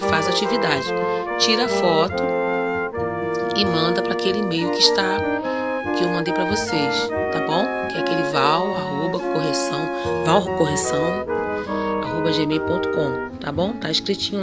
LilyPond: <<
  \new Staff \with { instrumentName = "trumpet" } { \time 4/4 \tempo 4 = 144 d''4 c''2 d''4 | e''4 f''2 d''4~ | d''2. ais''4 | g''4 gis''2 g''4 |
f''4 dis''4 gis''2 | ais''2 gis''2~ | gis''4 ais''4 dis''4 b'4 | cis''4 b'4 ais'2 | }
  \new Staff \with { instrumentName = "horn" } { \time 4/4 ais'2 a'4 ais'4~ | ais'4 a'2 f'4~ | f'2. ais'4~ | ais'4 c''4 ais'2~ |
ais'2 dis''4 cis''4~ | cis''1~ | cis''2 b'4 dis'4 | ais'4 gis'4 g'2 | }
  \new Staff \with { instrumentName = "saxophone" } { \time 4/4 g'2 f'2 | g'4 c'2 ais4~ | ais2. f'8 d'8 | dis'2 f'4 dis'4 |
d'4 fis'2 f'4 | fis'2 f'2~ | f'4 fis'2 gis'4 | dis'1 | }
  \new Staff \with { instrumentName = "bassoon" } { \time 4/4 g8 f8 e4 f4 ais4 | g4 f2 ais4~ | ais2. d'8 ais8 | dis'8 d'8 c'4 d'4 dis'4 |
ais4 dis'8 cis'8 c'4 cis'4 | ais8 gis8 fis4 cis'2 | ais4 fis4 b4 ais8 gis8 | g4 gis4 dis2 | }
>>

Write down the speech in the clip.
faz a atividade. Tira a foto e manda para aquele e-mail que está que eu mandei para vocês, tá bom? Que é aquele val arroba correção arroba gmail.com, tá bom? Tá escritinho